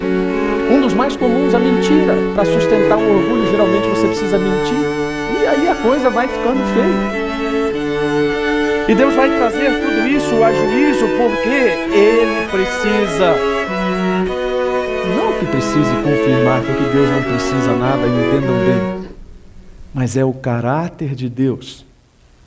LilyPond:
<<
  \new Staff \with { instrumentName = "violin" } { \time 4/4 \tempo 4 = 101 fis'2 a'2 | b'4 cis''2 fis''4~ | fis''2. e''4~ | e''4 fis''2 e''4 |
fis''8 g''8 a''2 gis''4 | a''8 gis''8 fis''4 e''2 | dis''2 e''4 cis''4 | e''2 d''4 cis''4 | }
  \new Staff \with { instrumentName = "violin" } { \time 4/4 cis'2 fis'2 | gis'4 a'2.~ | a'2 b'2 | a'1~ |
a'4 d''8 c''8 b'2 | cis''4 dis''4. cis''8 b'8 ais'8 | b'2. a'4 | gis'4 fis'4. gis'8 ais'4 | }
  \new Staff \with { instrumentName = "viola" } { \time 4/4 a2 cis'2 | e'2. d'4~ | d'1 | cis'4 d'2 e'4 |
d'8 e'8 fis'2 e'4~ | e'4 b'8 a'8 gis'4 fis'4~ | fis'2 e'2~ | e'8 d'8 cis'4 d'8 e'8 fis'4 | }
  \new Staff \with { instrumentName = "cello" } { \time 4/4 fis8 gis8 a8 gis8 fis2 | e8 d8 cis8 b,8 a,4 d4~ | d4 d'8 cis'8 b8 a8 g4 | a4 d4 d'4 cis'4 |
d'4 d4 dis'4 e'4 | a4 b4 cis'4 fis4 | b4 a4 gis4 a4 | cis'8 b8 ais8 b8 b,4 fis4 | }
>>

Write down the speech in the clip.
Um dos mais comuns, a mentira. Para sustentar o orgulho, geralmente você precisa mentir. E aí a coisa vai ficando feia. E Deus vai trazer tudo isso a juízo porque Ele precisa. Não que precise confirmar, porque Deus não precisa nada, entendam bem. Mas é o caráter de Deus